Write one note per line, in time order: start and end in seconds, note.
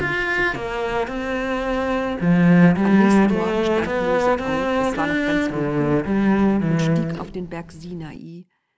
0.00 0.55 F4
0.55 1.07 A#3
1.07 2.17 C4
2.20 2.75 F3
2.76 3.29 G3
3.29 3.84 A3
3.85 4.38 B3
4.38 4.93 C4
4.96 5.49 D4
5.49 6.05 D3
6.05 6.60 G3
6.60 7.15 E3